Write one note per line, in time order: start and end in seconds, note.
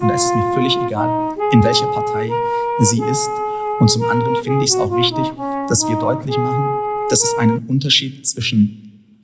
0.00 0.91 F4
0.92 1.36 D#4
1.36 2.27 G#4
2.27 2.95 A#4
2.96 3.97 G#4
3.97 4.43 A#4
4.44 4.67 G#4
4.67 4.87 F#4
4.87 5.10 F4
5.10 5.32 D#4
5.33 5.77 C#4
5.77 6.22 D#4
6.27 7.17 G#4
7.17 7.58 A#4